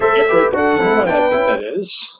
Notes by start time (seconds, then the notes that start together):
0.00 A3 A4 C5 E5
0.28 G4 B4
0.52 D4 F#4 A4 F#5
0.77 C4 E4
1.05 B3 D4 B4 G5
1.31 C#4 E4